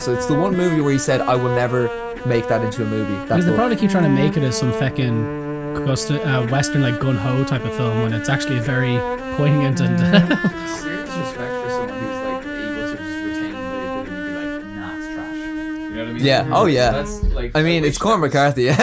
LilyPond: \new Staff \with { instrumentName = "cello" } { \time 4/4 \tempo 4 = 111 b4 e'8 d'8 cis'8 b8 ais4 | b4 cis'4 d'4 g4 | a4 d2 a4 | d'4 cis'4 a4 d'4 |
b4 c'4 f4 f'8 e'8 | d'8 c'8 b4 c'4 d'4 | dis'4 c'4 d'4 dis'4~ | dis'2 dis4 gis4 | }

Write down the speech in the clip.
So it's the one movie where he said, "I will never make that into a movie." That because they book. probably keep trying to make it as some fucking uh, western like gun ho type of film when it's actually very poignant and Serious respect for someone who's like able to just retain the ability to be like, nah, it's trash. You know what I mean? yeah. Oh yeah. That's like. I mean, wish it's Cormac that was- McCarthy.